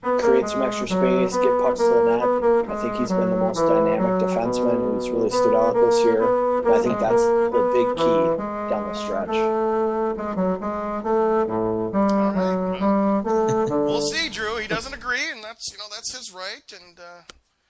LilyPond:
\new Staff \with { instrumentName = "bassoon" } { \time 4/4 \tempo 4 = 136 b8 ais8 gis4 fis4 b4 | ais4 b8 ais8 gis4 fis4 | e4 fis4 b,2 | b4 ais4 b4 ais8 gis8 |
ais4 b4 e4 gis4~ | gis4 a2 gis8 fis8 | gis4 a4 a,4 g4 | fis4 g4 a4 d4 | }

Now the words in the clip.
create some extra space, get pucks to the net. I think he's been the most dynamic defenseman who's really stood out this year. And I think that's the big key down the stretch. All right. Well, we'll see, Drew. He doesn't agree, and that's you know that's his right, and uh,